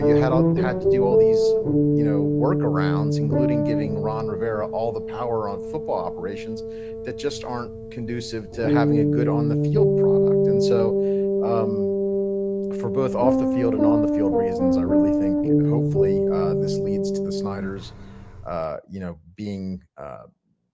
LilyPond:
\new Staff \with { instrumentName = "tuba" } { \time 4/4 \tempo 4 = 109 d8 e8 fis8 g8 a4 d4~ | d2 d'4 a4~ | a1~ | a2.~ a8. d16~ |
d4.~ d16 g2~ g16~ | g1 | c'4 d'4 ais8 c'8 d'4 | d4 g2. | }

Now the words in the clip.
You had had to do all these you know workarounds, including giving Ron Rivera all the power on football operations that just aren't conducive to having a good on the field product. And so, um, for both off the field and on the field reasons, I really think hopefully uh, this leads to the Snyders, uh, you know, being uh,